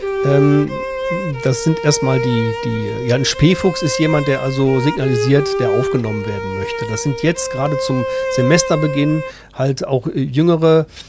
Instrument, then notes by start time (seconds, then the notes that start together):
violin
0.00 G4
0.67 C5
1.32 A#4
3.32 C5
4.66 A#4
4.99 G#4
5.33 G4
6.03 A#4
7.34 C5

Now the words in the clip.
Ähm, das sind erstmal die, die, ja, ein Spähfuchs ist jemand, der also signalisiert, der aufgenommen werden möchte. Das sind jetzt gerade zum Semesterbeginn halt auch äh, jüngere